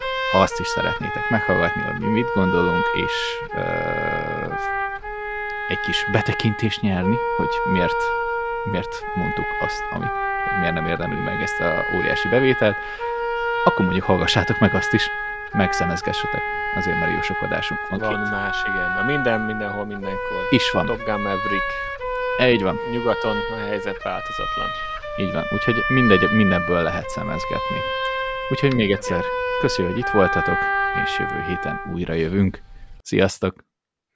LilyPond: \new Staff \with { instrumentName = "oboe" } { \time 4/4 \tempo 4 = 60 c''8 ais'8 gis'4 ais'4. gis'8~ | gis'8 g'8 gis'2 ais'4~ | ais'4 gis'4 g'4 gis'4~ | gis'4 ais'4 gis'4. g'8 |
gis'2 fis'2 | b'4 cis''4 b'8 ais'4. | dis''4 d''2 c''4~ | c''4 b'4 g'2 | }